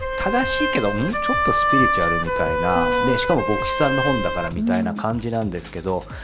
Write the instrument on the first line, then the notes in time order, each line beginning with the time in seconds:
oboe
0.00 C5
1.12 D5
2.25 B4
3.37 C5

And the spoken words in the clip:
正しいけどん？ちょっとスピリチュアルみたいな。でしかも牧師さんの本だからみたいな感じなんですけど、